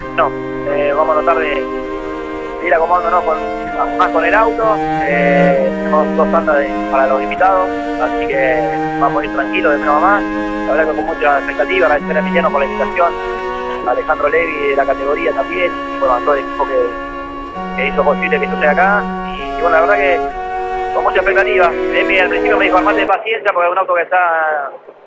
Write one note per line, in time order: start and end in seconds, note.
0.00 0.92 C3
0.00 3.68 D#4
0.00 2.77 G4
0.00 2.76 C5
0.92 1.84 C4
1.84 2.75 A#3
2.75 3.67 A3
2.75 3.69 C5
2.75 4.62 F5
3.69 4.61 A#3
3.69 4.59 D4
3.69 6.42 A#4
4.59 5.08 D#3
4.59 5.05 D#4
4.59 5.09 G5
5.08 5.54 F3
5.08 5.52 D4
5.08 5.54 F5
5.52 6.46 G3
5.52 7.37 D#4
5.52 6.46 D#5
6.42 7.38 G#3
6.42 7.35 C5
6.42 8.30 F5
7.39 8.31 A#3
7.39 8.31 D4
7.39 9.22 A#4
8.30 9.23 D#3
8.30 11.05 D#4
8.30 9.22 G5
9.22 11.08 G#3
9.22 11.07 C5
9.22 11.99 G#5
11.05 11.99 C#4
11.05 11.97 F4
11.05 21.23 C#5
11.98 12.45 F#3
11.98 13.82 F#4
11.98 13.87 A#5
12.47 12.92 G#3
12.92 13.38 A#3
13.39 13.81 B3
13.81 17.50 C#4
13.81 17.54 F4
13.87 17.52 G#5
17.52 19.38 F#3
17.52 19.37 A#4
17.52 19.36 F#5
19.37 20.30 C#4
19.37 20.28 G#4
19.37 20.28 F5
20.28 21.23 A#3
20.28 21.67 F#4
20.28 21.21 F#5
21.23 22.62 B3
21.23 22.14 F#4
21.23 21.69 D#5
21.69 22.14 E4
21.69 22.16 C#5
22.14 23.06 D#4
22.14 22.60 G#4
22.14 22.60 B4
22.60 23.08 A#3
22.60 23.06 A#4
22.60 23.06 C#5